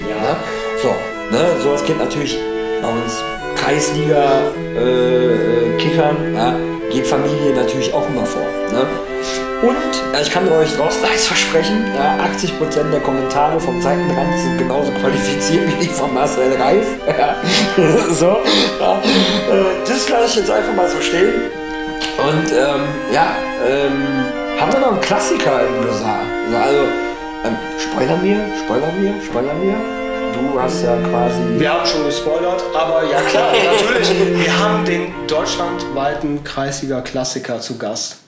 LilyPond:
<<
  \new Staff \with { instrumentName = "violin" } { \time 4/4 \tempo 4 = 53 e''2 fis''2 | b'2 c''4 d''4 | e''4 fis''4 g''4 e''4 | a''4 g''4 f''4 g''4 |
dis''2 f''4 g''4 | gis''4 g''8 f''8 dis''4 f''4 | g''2 f''4 dis''4 | d''8 c''2~ c''8 ais'4 | }
  \new Staff \with { instrumentName = "violin" } { \time 4/4 cis''4 b'4 a'8 cis''8 b'8 a'8 | gis'2 a'4 g'4~ | g'4 a'4 b'4 g'4 | c''4 b'4 c''4 d''4 |
c''2 ais'2 | c''4 d''4 c''4 ais'4~ | ais'2 c''4 a'4 | ais'2 a'4 f'4 | }
  \new Staff \with { instrumentName = "viola" } { \time 4/4 a'4 e'2 fis'4 | e'2. d'4 | c'2 d'4 c'4 | f'8 e'8 d'4 c'4 g'4~ |
g'4 gis'4 f'4 dis'4~ | dis'4 d'4 g'4 f'4 | dis'2 c'4 f'4~ | f'4 g'4 f'8 dis'8 d'4 | }
  \new Staff \with { instrumentName = "cello" } { \time 4/4 a4 gis4 a4 d4 | e2 a4 b4 | c'4 a4 g4 c'4 | f4 g4 a4 b4 |
c'2 d'4 dis'4 | c'4 b4 c'4 d'4 | dis'2 a4 f4 | ais4 dis4 f4 ais,4 | }
>>